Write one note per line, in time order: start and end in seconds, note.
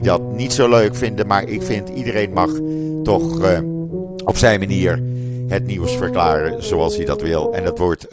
0.00 1.53 B2
1.53 2.31 F#3
2.32 3.10 D#3
3.11 3.89 E3
3.91 4.67 F#3
4.67 5.82 B2
5.82 6.21 B3
6.22 6.61 A#3
6.62 7.40 G#3
7.41 7.79 A#3